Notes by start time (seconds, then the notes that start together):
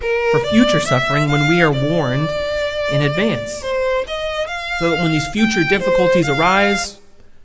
0.01 A#4
0.43 D5
0.85 E5
1.27 F5
1.72 D5
3.61 C5
4.07 D#5
4.47 F5
5.37 G5
5.79 C5
6.21 F5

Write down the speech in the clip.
for future suffering when we are warned in advance. So that when these future difficulties arise,